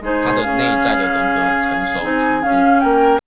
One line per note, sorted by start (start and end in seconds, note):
0.00 0.40 G#3
0.00 0.42 D#4
0.00 2.82 G#4
0.00 0.42 C5
0.42 2.03 C#3
0.42 2.02 C#4
0.42 2.02 F5
2.02 2.43 C4
2.02 2.42 D#4
2.02 2.42 G#5
2.42 3.19 C#4
2.42 2.83 C#4
2.42 2.80 F5
2.80 3.19 A#3
2.80 3.19 A#4
2.80 3.19 G5